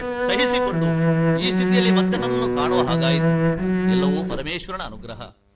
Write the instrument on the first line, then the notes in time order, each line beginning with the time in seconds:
cello
0.00 B3
0.71 E3
1.41 F#3
2.17 B2
2.86 E3
3.58 F#3